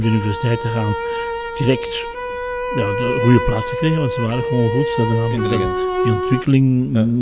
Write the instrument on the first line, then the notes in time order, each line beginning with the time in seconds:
violin
0.01 A#4
2.14 B4
4.31 A#4
5.37 F#4